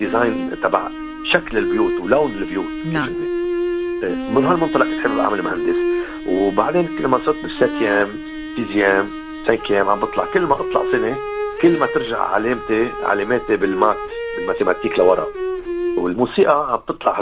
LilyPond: \new Staff \with { instrumentName = "viola" } { \time 4/4 \tempo 4 = 119 c'4 dis'2 f'4 | dis'2 f'2 | c'4 dis'4 cis'8 dis'8 f'4 | dis'2. d'4 |
dis'2. gis'4~ | gis'4 fis'4 gis'4 ais'4 | gis'2. fis'8 gis'8 | ais'4 gis'4. fis'8 f'4 | }